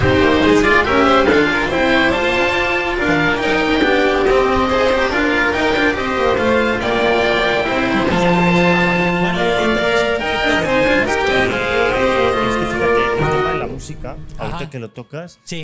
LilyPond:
<<
  \new Staff \with { instrumentName = "oboe" } { \time 4/4 \tempo 4 = 141 c''4. d''8 e''4 f''4 | g''4 a''2 f''4 | g''2 dis''2 | f''4 g''4 dis''4 f''4 |
g''2. a''4~ | a''2 f''2 | g''4 gis''4 g''4 f''4 | dis''2 d''4 dis''4 | }
  \new Staff \with { instrumentName = "violin" } { \time 4/4 g'4 gis'4 ais'8 c''8 a'8 ais'8 | c''2. ais'4~ | ais'4 g'2 c''4 | ais'2 c''2 |
d''2 c''2~ | c''2 d''2 | dis''4 c''4 ais'8 dis''8 c''4~ | c''2 ais'2 | }
  \new Staff \with { instrumentName = "cello" } { \time 4/4 dis'4. f'8 g'4 f'4 | e'4 f'2. | dis'4 d'4 c'4 gis'8 g'8 | f'4 dis'8 f'8 g'4 f'4~ |
f'2 e'4 f'4~ | f'2. ais'4~ | ais'4 dis'8 f'8 g'4 gis'4 | g'4 f'2 fis'4 | }
  \new Staff \with { instrumentName = "double bass" } { \time 4/4 c'8 ais8 gis4 cis'4 d'4 | c'4 f'2 d'4 | dis'4 b4 c'2 | d'4 dis'8 d'8 c'8 ais8 a4 |
ais2 c'4 f4~ | f2 ais8 a8 ais4 | dis'8 d'8 c'8 d'8 dis'8 c'8 gis8 ais8 | c'8 ais8 a4 ais4 dis4 | }
>>